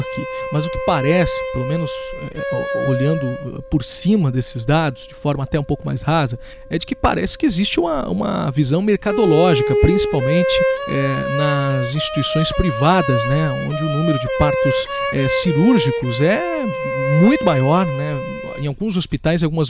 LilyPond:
\new Staff \with { instrumentName = "violin" } { \time 4/4 \tempo 4 = 103 c''1 | cis''2 c''2~ | c''1~ | c''2.~ c''8 gis'8~ |
gis'4. c''4 cis''4.~ | cis''8 dis''4 cis''2 dis''8~ | dis''8 c''4 cis''8 c''8 ais'4 c''8~ | c''1 | }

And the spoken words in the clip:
aqui. Mas o que parece, pelo menos é, olhando por cima desses dados, de forma até um pouco mais rasa, é de que parece que existe uma, uma visão mercadológica, principalmente é, nas instituições privadas, né, onde o número de partos é, cirúrgicos é muito maior. Né, em alguns hospitais, em algumas